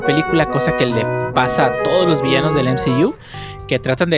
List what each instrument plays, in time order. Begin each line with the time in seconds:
0.00 tuba A#3, trombone F#4, horn C#5, trumpet F#5
0.26 tuba F#3, horn A#4
0.45 tuba B3, horn B4, trumpet D#5
0.88 tuba B2, trombone D#4, horn F#4, trumpet B4
1.33 tuba B3, trombone F#4, horn B4, trumpet D#5
1.55 tuba A#3
1.77 tuba G#3, trombone G#4
1.98 tuba F#3
2.20 tuba E3, trumpet C#5
2.65 tuba F#3, trombone F#4, horn A#4
2.87 trombone E4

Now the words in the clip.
película, cosa que le pasa a todos los villanos del MCU, que tratan de